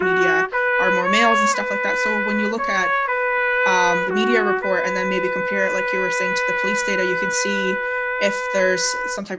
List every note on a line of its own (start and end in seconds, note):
0.00 0.50 F#4
0.52 1.03 B4
1.03 1.53 C#5
1.53 2.56 B4
2.57 3.07 C#5
3.07 4.10 B4
4.10 4.61 F#4
4.61 9.23 B4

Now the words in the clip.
media? Are more males and stuff like that? So when you look at um, the media report and then maybe compare it, like you were saying, to the police data, you can see if there's some type